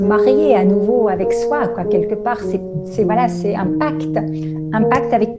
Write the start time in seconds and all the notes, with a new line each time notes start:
0.00 G#3
1.21 A#3
1.82 G#3
2.41 F#3
3.00 F3
3.60 D#3
4.79 A#3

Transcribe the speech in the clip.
marier à nouveau avec soi, quoi. Quelque part, c'est voilà, c'est un pacte, un pacte avec